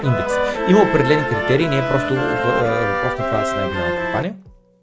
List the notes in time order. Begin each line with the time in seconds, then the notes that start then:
0.00 G#3 B3 B4 E5
0.28 D5
0.54 A3 E4 A4 C5
1.05 F4
1.32 D5
1.58 G#3 E4 B4 E5
1.87 D4
2.14 A3 C5 F5
2.37 C4
2.64 B3 G4 D5
3.16 C4 C5 E5
3.73 F3 F4 A5
3.97 E4